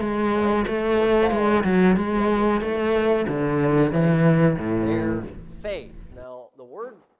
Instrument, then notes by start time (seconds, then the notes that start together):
cello
0.00 G#3
0.67 A3
1.30 G#3
1.63 F#3
1.96 G#3
2.61 A3
3.28 D3
3.92 E3
4.57 A2